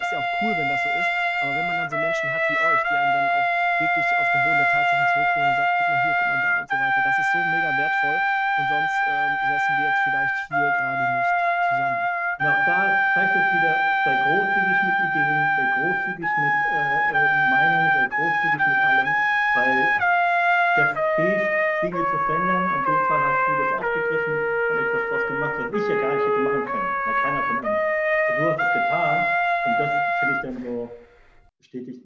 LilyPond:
\new Staff \with { instrumentName = "trumpet" } { \time 4/4 \tempo 4 = 63 f''2 e''4 f''4~ | f''2. g''4~ | g''2. f''4~ | f''4 g''2.~ |
g''4 gis''4 g''4 gis''8 g''8 | gis''4 f''4 dis''4 cis''4 | c''4 ais'2 gis'4 | cis''4 dis''4 f''2 | }